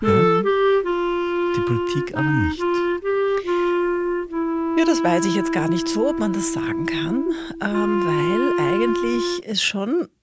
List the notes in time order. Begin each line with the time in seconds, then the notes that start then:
0.02 A4
0.43 G4
0.83 F4
2.12 D#4
2.57 F4
3.01 G4
3.43 F4
4.28 E4
7.71 F4